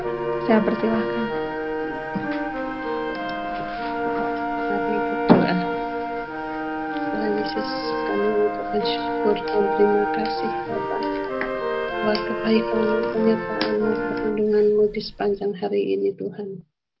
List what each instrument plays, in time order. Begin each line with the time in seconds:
0.00 bassoon A#3, clarinet F4, oboe A#4, flute D5
0.64 bassoon A#2
1.26 bassoon D#3, clarinet D#4, flute G5
1.89 bassoon D#4
2.22 bassoon D4
2.52 bassoon C4, oboe C5
2.82 bassoon A#3
3.14 bassoon G#3, flute F5
3.77 bassoon A#3, clarinet D4, oboe A#4
6.27 clarinet D#4, bassoon D#4, flute G5
6.90 bassoon D4
7.54 bassoon C4, oboe C5
7.81 bassoon A#3
8.14 bassoon G#3, flute F5
8.78 bassoon A#3, clarinet D4, oboe A#4
9.39 bassoon D#3, clarinet D#4, flute G5
10.33 clarinet F4
10.64 bassoon D#4, clarinet G4, flute A#5
10.98 bassoon D4
11.26 bassoon C4, oboe C5, flute D#5
11.59 bassoon A#3
11.88 bassoon A3, clarinet F4, flute F5
12.20 flute D#5
12.51 bassoon A#3, oboe A#4, flute D5
13.14 bassoon F3, oboe A4, flute C5
13.46 clarinet D#4
13.75 bassoon A#2, clarinet D4, oboe F4, flute A#4